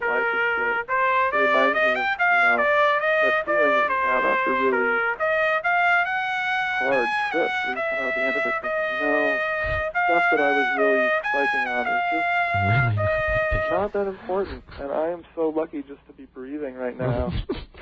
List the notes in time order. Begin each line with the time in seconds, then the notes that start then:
0.00 A#4
0.88 C5
1.31 D5
1.74 D#5
1.95 G5
2.18 F5
2.57 D5
3.00 D#5
3.46 D5
3.88 C5
4.71 A#4
5.19 D#5
5.63 F5
6.05 F#5
6.91 G#5
7.31 F#5
7.75 E5
8.63 D#5
9.94 F5
10.36 F#5
10.77 D#5
11.23 G#5
11.65 F#5
11.85 F5
12.96 D#5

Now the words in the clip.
Life is good. It reminds me of you know that feeling that you have after really hard trips where you come out at the end of it thinking, you know, stuff that I was really psyching on is just Really not that big. not that important. And I am so lucky just to be breathing right now.